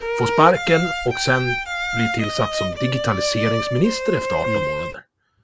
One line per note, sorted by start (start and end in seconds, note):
0.01 0.54 A#4
0.54 1.09 F5
1.10 1.65 G5
1.65 2.18 F5
2.18 2.73 D#5
2.76 3.83 D5
3.83 4.93 C5